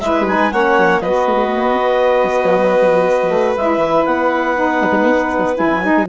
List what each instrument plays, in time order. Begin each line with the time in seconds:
0.00 bassoon G#3, saxophone E4, violin B4, clarinet E5
0.26 saxophone D#4, clarinet G#5
0.51 bassoon A#3, saxophone C#4, violin C#5, clarinet F#5
1.00 bassoon B3, saxophone F#4, violin B4, clarinet D#5
3.29 bassoon A3
3.56 bassoon G#3, saxophone E4, clarinet E5
3.77 bassoon E3
4.05 bassoon B3, clarinet F#5
4.55 saxophone D#4
5.54 saxophone E4, bassoon E4, clarinet G#5
5.82 saxophone D#4, bassoon D#4